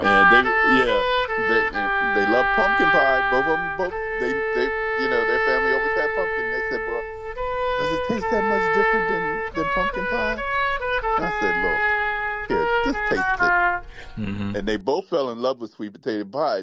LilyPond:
\new Staff \with { instrumentName = "oboe" } { \time 4/4 \tempo 4 = 139 g'4 a'4 b'4 a'4 | g'1~ | g'4 a'2.~ | a'1~ |
a'4 b'2 a'4~ | a'2 cis''4 b'4 | cis''4 b'8 a'8 gis'2~ | gis'4 ais'4 gis'8 fis'8 f'4 | }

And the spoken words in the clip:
And they, yeah, they they love pumpkin pie. Both of them, both they they you know their family always had pumpkin. They said, "Well, does it taste that much different than than pumpkin pie?" And I said, "Look, here, just taste it. hmm and they both fell in love with sweet potato pie.